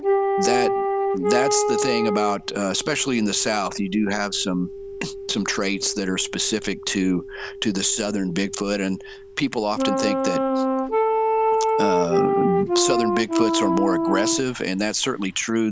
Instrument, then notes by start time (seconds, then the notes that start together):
saxophone
0.00 G4
1.19 G#4
2.37 G4
9.72 C4
10.89 A4
12.06 G4
12.64 F4
13.25 E4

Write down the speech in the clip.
that that's the thing about, uh, especially in the South, you do have some some traits that are specific to to the southern Bigfoot, and people often think that uh, southern Bigfoots are more aggressive, and that's certainly true.